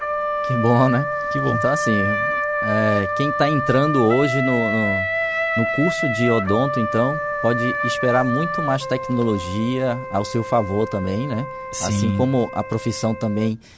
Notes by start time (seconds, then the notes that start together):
0.00 D5
4.09 E5
6.46 D5
8.79 C5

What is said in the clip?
Que bom, né? Que bom. Então, assim, é, quem está entrando hoje no, no, no curso de odonto, então, pode esperar muito mais tecnologia ao seu favor também, né? Sim. Assim como a profissão também